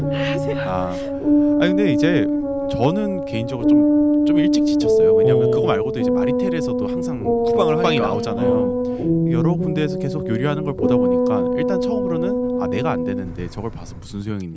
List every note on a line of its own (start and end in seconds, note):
0.00 1.20 C#4
1.23 2.40 D4
2.40 3.60 C#4
3.62 4.82 D4
4.82 5.98 A3
5.98 7.18 B3
7.23 8.38 A#3
8.38 8.98 B3
9.01 9.58 E3
9.58 10.78 F#3
10.81 13.21 B3